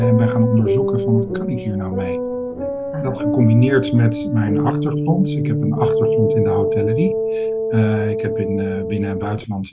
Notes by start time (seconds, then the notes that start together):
0.00 B3
0.64 G3
1.29 F#3
1.91 B3
2.57 C#4
3.18 D4
4.47 D3
5.74 A3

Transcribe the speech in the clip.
en ben gaan onderzoeken van wat kan ik hier nou mee. Dat gecombineerd met mijn achtergrond. Ik heb een achtergrond in de hotellerie. Uh, ik heb in uh, binnen- en buitenland